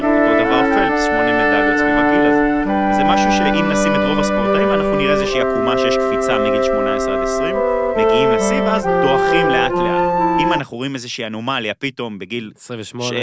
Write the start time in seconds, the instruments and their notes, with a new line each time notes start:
0.00 bassoon D4, clarinet E4, oboe A4, flute E5
0.44 bassoon C#4, flute F#5
0.69 flute G5
0.87 bassoon D4, clarinet D4, flute F#5
1.76 bassoon D3
2.64 bassoon G3, oboe B4, flute G5
3.54 flute D5
4.41 clarinet G4
5.28 bassoon C4, oboe C5, flute E5
7.52 bassoon B3
7.94 bassoon A3, clarinet A4
8.37 bassoon G3
8.81 bassoon F3, clarinet G4, flute G5
9.25 bassoon E3
9.67 clarinet F4, flute A5
9.73 bassoon F3
10.17 clarinet E4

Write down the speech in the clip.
אותו דבר פלפס, שמונה מדליות סביב הגיל הזה. אז זה משהו שאם נשים את רוב הספורטאים, ואנחנו נראה איזושהי עקומה שיש קפיצה מגיל 18 עד 20, מגיעים לשיא, ואז דועכים לאט לאט. אם אנחנו רואים איזושהי אנומליה פתאום בגיל 28.